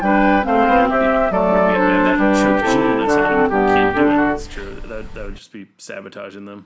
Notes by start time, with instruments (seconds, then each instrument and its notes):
0.00 bassoon G3, clarinet D4, oboe B4, flute G5
0.42 bassoon A3, clarinet C4, oboe C5, flute F5
0.67 bassoon B3
0.89 bassoon C4, oboe G4, flute E5
1.30 bassoon F#3, clarinet A3, oboe A4, flute D5
1.73 clarinet D4, flute C5
2.17 bassoon G3, oboe G4, flute B4
2.61 bassoon C3, clarinet E4, flute A4
3.05 bassoon D3, clarinet D4, oboe F#4
3.29 clarinet C4
3.48 bassoon G2, clarinet B3, flute G4, oboe G4
3.93 bassoon D3, clarinet D4, flute A4
4.16 oboe F#4